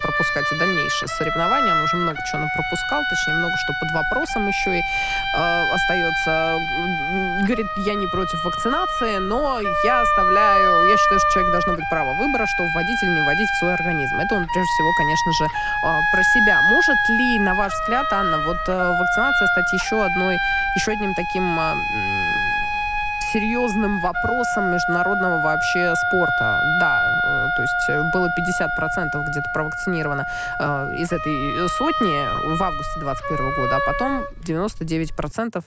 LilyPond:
\new Staff \with { instrumentName = "oboe" } { \time 4/4 \tempo 4 = 56 d''4 e''4 fis''2 | g''2. dis''4~ | dis''4 d''2 g''4~ | g''4. ais''4 gis''4.~ |
gis''8 dis''4 f''4 g''4 gis''8~ | gis''2~ gis''8 f''4.~ | f''1~ | f''4 dis''2 cis''4 | }